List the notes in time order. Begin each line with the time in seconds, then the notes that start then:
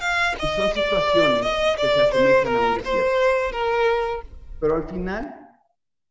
0.00 F5
0.39 D#5
0.75 D5
1.41 D#5
1.77 D5
2.11 C5
2.44 A#4
2.84 C5
3.51 A#4